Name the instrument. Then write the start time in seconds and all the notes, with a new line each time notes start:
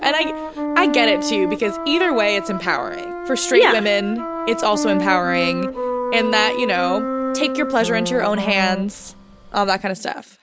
bassoon
0.00 D#4
0.55 D4
1.60 E4
2.62 F4
4.17 E4
4.71 D4
5.21 C4
5.73 B3
6.73 C4
7.79 F3
8.33 G3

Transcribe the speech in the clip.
And I I get it too because either way it's empowering. For straight Yeah. women, it's also empowering in that, you know, take your pleasure into your own hands, all that kind of stuff.